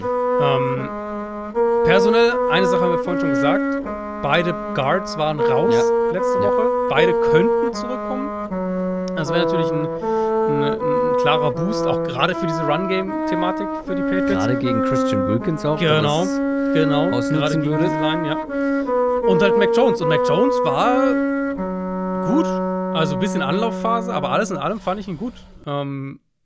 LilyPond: \new Staff \with { instrumentName = "bassoon" } { \time 4/4 \tempo 4 = 78 b4 gis4 ais4 b4 | cis'4 gis2 ais4 | b4 ais4 gis4 fis4 | e4 a4 b4 e4 |
e'4 dis'4 cis'4 c'4 | gis4 cis'2 dis'4 | cis'8 b8 ais4 b4 cis'4 | fis1 | }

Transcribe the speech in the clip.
Ähm, personell, eine Sache haben wir vorhin schon gesagt. Beide Guards waren raus Ja. letzte Ja. Woche. Beide könnten zurückkommen. Das wäre natürlich ein, ein, ein klarer Boost, auch gerade für diese Run-Game-Thematik für die Patriots. Gerade gegen Christian Wilkins auch. Genau. Genau, ausnutzen gerade gegen würde. diese Line, ja. Und halt Mac Jones. Und Mac Jones war gut. Also ein bisschen Anlaufphase, aber alles in allem fand ich ihn gut. Ähm,